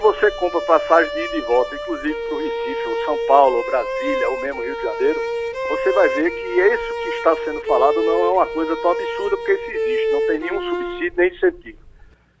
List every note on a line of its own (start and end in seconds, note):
0.00 2.07 D5
2.07 3.43 A#4
3.43 4.48 C5
4.51 5.53 A#4
5.53 6.23 C5
6.24 7.63 A#4
7.64 8.34 A4
8.36 9.72 A#4
9.72 10.40 A4
10.40 11.10 F4